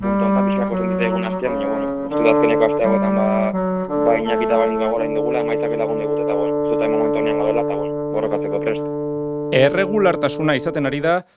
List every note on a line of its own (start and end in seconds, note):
0.01 0.71 G3
0.71 1.41 F#3
1.44 2.09 C#3
2.09 2.80 D3
2.83 3.52 G3
3.52 3.87 F#3
3.87 4.22 D3
4.24 4.94 A3
4.95 11.11 D3